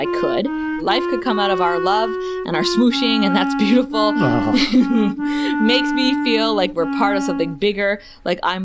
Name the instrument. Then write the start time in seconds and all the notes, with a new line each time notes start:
clarinet
0.00 F4
0.41 D#4
0.83 F4
1.23 F#4
2.48 F4
2.86 C#4
3.88 D4
4.75 C#4
5.14 D4
6.75 C#4